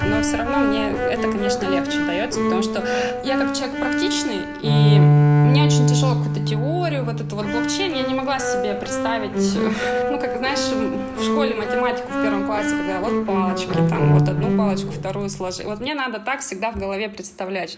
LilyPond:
\new Staff \with { instrumentName = "double bass" } { \time 4/4 \tempo 4 = 129 d'4 cis'4 b8 a8 b8 cis'8 | d'4 a4 b4 cis'4 | d'2 d2~ | d1 |
d'4 c'4 b4 c'4 | g8 a8 b4. c'4. | a4 b4 cis'4 d'4 | a8 g8 fis8 e8 d4 g4 | }